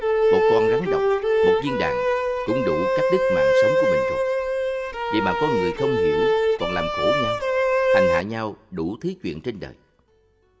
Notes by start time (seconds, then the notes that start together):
0.00 A4
0.84 G4
1.22 A4
1.65 B4
2.47 C5
4.92 A#4
5.76 A4
6.59 D5
7.40 C5